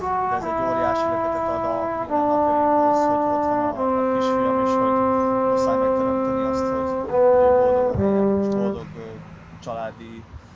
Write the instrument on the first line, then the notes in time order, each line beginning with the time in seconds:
trombone
0.00 F#4
0.41 E4
2.08 D4
3.75 C4
7.09 B3
7.94 G3